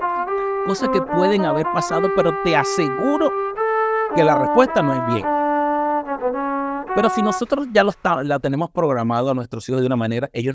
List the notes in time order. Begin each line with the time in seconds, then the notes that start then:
0.00 F4
0.27 G4
0.79 C4
1.06 D4
1.37 D#4
1.63 F4
1.89 G4
3.56 A4
4.10 D4
4.66 E4
5.22 D4
6.05 C#4
6.20 B3
6.32 C#4
6.87 F#4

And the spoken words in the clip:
Tantas cosas que pueden haber pasado, pero te aseguro que la respuesta no es bien. Pero si nosotros ya lo la tenemos programado a nuestros hijos de una manera, ellos